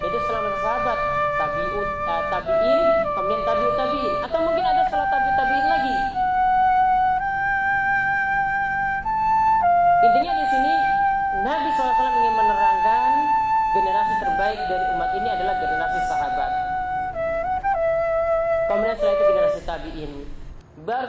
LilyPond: \new Staff \with { instrumentName = "flute" } { \time 4/4 \tempo 4 = 98 d''1 | e''4 d''2 e''8 fis''8 | g''2 fis''4.~ fis''16 g''16~ | g''2~ g''8. a''4 f''16~ |
f''8. g''2 a''4~ a''16~ | a''2.~ a''16 g''8 fis''16~ | fis''1 | e''8 fis''16 g''16 e''2 d''4 | }